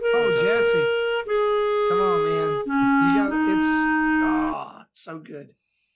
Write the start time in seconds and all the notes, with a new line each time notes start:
0.00 A#4
1.26 G#4
2.65 C#4
3.27 D#4